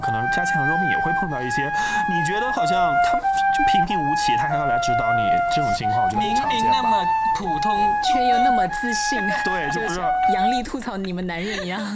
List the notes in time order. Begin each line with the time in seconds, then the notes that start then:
0.00 G5
1.27 G#5
2.55 F5
3.21 G5
3.88 G#5
4.50 F5
5.79 F#5
6.14 G#5
6.44 A5
7.44 G#5
8.03 F#5
8.68 G#5
9.99 F#5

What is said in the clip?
可能佳倩和 Robin 也会碰到一些，你觉得好像他就平平无奇，他还要来指导你这种情况，我觉得很明。明那么普通，却又那么自信， 对就不知道。杨丽吐槽你们男人一样。